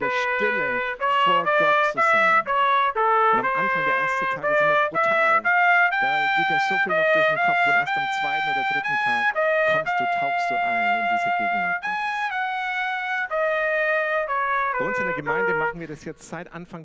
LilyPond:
\new Staff \with { instrumentName = "trumpet" } { \time 4/4 \tempo 4 = 122 b'2 cis''4 d''4 | e''4 cis''4 a'4 c''4~ | c''4 d''4 e''4 f''4 | g''2 dis''4 f''4 |
g''2 gis''4 dis''4 | f''1 | gis''4 fis''2 dis''4~ | dis''4 cis''4 b'4 ais'4 | }